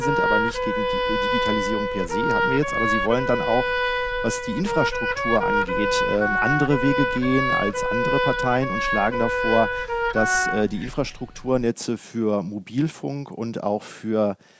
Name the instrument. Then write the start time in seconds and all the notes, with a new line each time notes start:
oboe
0.00 A#4
0.54 B4
2.09 A#4
2.61 C#5
3.09 B4
4.65 A#4
4.91 B4
5.15 C#5
5.39 A#4
5.67 B4
6.18 F#4
6.69 B4
7.21 C#5
7.72 B4
8.60 C#5
9.10 B4
9.88 A#4
10.14 F#4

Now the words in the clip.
sind, aber nicht gegen die Digitalisierung per se, hatten wir jetzt. Aber Sie wollen dann auch was die Infrastruktur angeht, äh, andere Wege gehen als andere Parteien und schlagen davor, dass äh, die Infrastrukturnetze für Mobilfunk und auch für